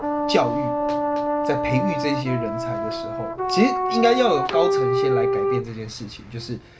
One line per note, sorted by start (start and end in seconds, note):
0.00 2.24 D4
2.24 3.38 E4
3.38 4.50 F#4
4.50 5.63 G4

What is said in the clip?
教育，在培育这些人才的时候，其实应该要有高层先来改变这件事情。就是